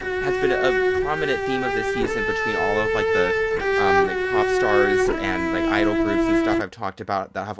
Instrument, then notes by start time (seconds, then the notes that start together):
cello
0.00 F#4
1.02 G4
2.05 A4
3.60 G4
4.05 F#4
5.11 E4